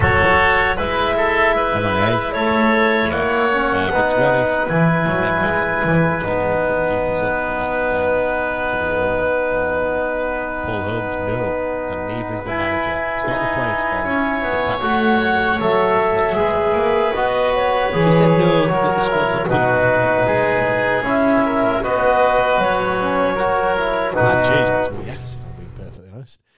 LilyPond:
<<
  \new Staff \with { instrumentName = "clarinet" } { \time 4/4 \tempo 4 = 77 cis''4 e''2 cis''4 | fis''2 gis''2 | fis''1~ | fis''1 |
gis''2. fis''4 | e''2 dis''8 cis''4.~ | cis''4 b'2 e''4 | dis''4 cis''2 b'4 | }
  \new Staff \with { instrumentName = "oboe" } { \time 4/4 a'4 b'8 a'8 b'4 a'4 | cis''4 b'2.~ | b'1~ | b'1~ |
b'2 cis''2~ | cis''4 b'2. | ais'4 fis'4 gis'4. ais'8 | b'2 ais'4 fis'4 | }
  \new Staff \with { instrumentName = "trombone" } { \time 4/4 fis'4 e'2.~ | e'8 cis'8 dis'4 e'2 | dis'1~ | dis'1 |
e'2. fis'4 | a'4 gis'4 fis'4 gis'4 | fis'8 e'8 dis'2 e'4 | fis'4. cis'8 fis'8 e'8 dis'4 | }
  \new Staff \with { instrumentName = "double bass" } { \time 4/4 fis4 gis2 a4 | ais4 b4 e8 fis8 gis8 e8 | b1~ | b1 |
e'4 dis'4 cis'8 b8 a4 | fis4 gis8 ais8 b4 e4 | fis4 b,4 gis4 cis'4 | b4 fis2 b,4 | }
>>